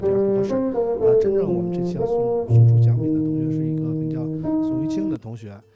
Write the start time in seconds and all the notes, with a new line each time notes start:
0.01 G3
0.49 C4
0.74 A#3
1.00 A3
1.23 G3
1.46 F3
1.99 A#3
2.48 A#2
2.96 D#3
4.43 D#4